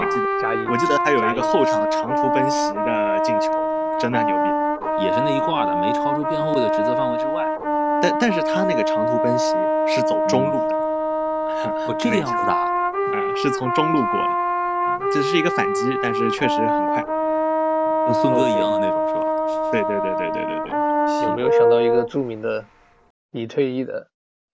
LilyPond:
\new Staff \with { instrumentName = "trombone" } { \time 4/4 \tempo 4 = 87 g'4 f'4 dis'4 d'4 | dis'2 d'4 dis'4 | d'4 dis'2 d'4 | dis'1~ |
dis'4.~ dis'16 f'4 g'4 f'16~ | f'4.~ f'16 g'2 d'16~ | d'8. dis'2.~ dis'16~ | dis'2 d'4 ais4 | }